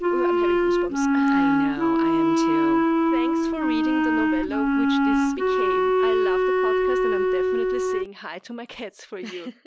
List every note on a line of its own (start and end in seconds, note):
0.00 0.89 F4
0.89 1.76 C#4
1.76 3.55 E4
3.55 4.45 D#4
4.47 5.36 C#4
5.36 8.05 F#4